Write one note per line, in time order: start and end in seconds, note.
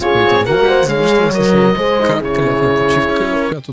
0.00 0.21 C#4
0.00 0.43 F4
0.00 0.46 G#4
0.00 0.45 C#5
0.25 0.47 C4
0.45 0.87 A#3
0.45 0.87 F#4
0.45 0.67 A#4
0.45 0.88 F#5
0.67 0.86 C5
0.86 1.31 G#3
0.86 1.31 G#4
0.86 1.75 C#5
0.86 1.32 F5
1.31 1.75 F#3
1.31 1.77 A#4
1.31 2.22 D#5
1.76 2.20 G#3
1.76 1.99 G#4
1.76 2.17 C5
1.99 2.20 D#4
2.17 3.08 C#3
2.17 3.52 E4
2.17 3.27 G#4
2.23 3.52 C#5
3.08 3.52 C#4
3.32 3.52 A#4